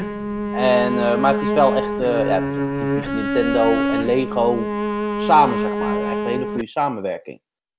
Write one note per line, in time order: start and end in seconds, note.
0.00 2.02 G#3
2.02 3.04 C#3
3.05 4.04 C#4
4.04 6.58 G#3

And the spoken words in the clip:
En, eh, maar het is wel echt, eh, ja, het is echt typisch Nintendo en Lego samen, zeg maar. Echt een hele goede samenwerking.